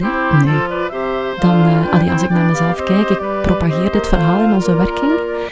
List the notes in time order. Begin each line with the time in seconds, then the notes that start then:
0.00 C4 E4 G4 C5
0.46 F3 F4 A4
0.68 B4 D5
0.89 C3 G4 C5 E5
1.37 D3 F4 F5
1.81 D4 B4 G5
2.05 C4 E4 C5
2.29 B3 D4 D5
2.52 G4 F5
2.75 C4 C5 D#5
3.18 G3 B4 D5
3.67 C4 C5 D#5
3.91 A#3
4.12 A3 F4 F5
4.59 A#3 A#4 D5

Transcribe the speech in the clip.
Hè. Nee. Dan, eh, allee, als ik naar mezelf kijk, ik propageer dit verhaal in onze werking.